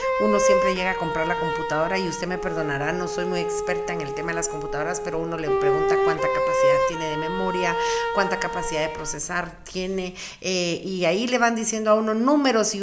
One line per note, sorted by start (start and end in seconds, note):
0.00 0.75 C5
0.76 2.26 A#4
2.26 5.44 G#4
5.45 6.17 G4
6.17 6.92 C5
6.92 9.17 A#4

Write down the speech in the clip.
uno siempre llega a comprar la computadora y usted me perdonará, no soy muy experta en el tema de las computadoras, pero uno le pregunta cuánta capacidad tiene de memoria, cuánta capacidad de procesar tiene, eh, y ahí le van diciendo a uno números y